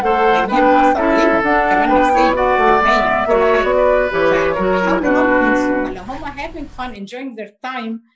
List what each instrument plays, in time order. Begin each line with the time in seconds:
0.00 bassoon A3, clarinet A4, oboe C5, flute F#5
0.47 bassoon B3, clarinet D4, oboe B4, flute G5
0.94 bassoon C#4, clarinet E4, oboe A4, flute E5
1.42 bassoon D4, clarinet D4, flute F#5
1.86 bassoon B3, oboe B4, flute G5
2.12 clarinet E4, oboe C#5
2.33 clarinet F#4, oboe D5, flute F#5
2.57 bassoon A3
2.80 bassoon G#3, clarinet B3, flute E5
3.25 bassoon A#3, clarinet F#4, oboe C#5
3.63 bassoon B3, flute D5
3.76 oboe B4
4.09 bassoon E3, clarinet G4, flute C#5
4.54 bassoon F#3, clarinet F#4, oboe A#4
4.81 clarinet E4
5.00 bassoon B2, clarinet D4, oboe F#4, flute B4